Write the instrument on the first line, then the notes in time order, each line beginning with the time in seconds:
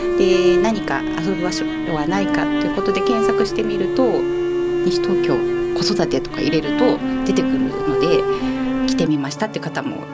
viola
0.00 F4
0.70 D#4
2.08 D4
2.77 G4
3.49 F4
6.31 D#4
6.62 D4
6.99 C4
7.70 G4
8.38 C4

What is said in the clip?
で何か遊ぶ場所はないかということで検索してみると西東京子育てとか入れると出てくるので。来てみましたって方も